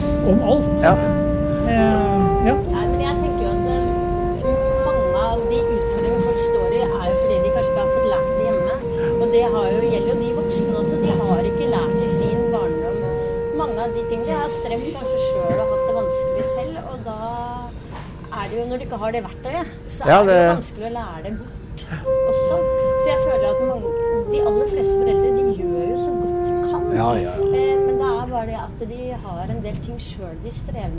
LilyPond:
\new Staff \with { instrumentName = "horn" } { \time 4/4 \tempo 4 = 68 d'2 g'4 f'4~ | f'4 c''4 ais'2 | c''2 ais'2~ | ais'1~ |
ais'4 c''2 ais'4~ | ais'1~ | ais'4 c''2 ais'8 gis'8 | g'4 f'2 g'4 | }